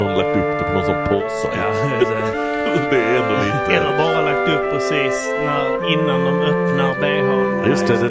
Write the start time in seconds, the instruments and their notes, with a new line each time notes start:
0.00 cello D3, horn A4, saxophone D5, trumpet F5
1.17 cello A3, saxophone C#5, trumpet E5
2.31 cello D4, saxophone D5, trumpet F5
2.93 cello C4
3.47 cello B3, horn G4, trumpet G5
4.06 trumpet F5
4.62 cello C4, trumpet E5
5.22 horn A4, saxophone C5
5.53 horn A#4
5.79 cello F3, horn A4, trumpet D5
6.94 cello G3, horn G4, saxophone B4
7.50 horn F4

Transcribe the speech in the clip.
någon lagt upp det på någon sån porrsajt. Ja. det- det är ändå lite... Eller bara lagt upp precis när, innan de öppnar bhn. Ja, Just det, just den